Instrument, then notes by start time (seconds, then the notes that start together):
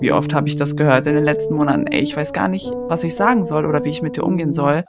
tuba
0.00 D3
1.06 A3
1.57 D4
2.09 C#4
2.64 B3
3.16 A#3
3.68 B3
4.18 E3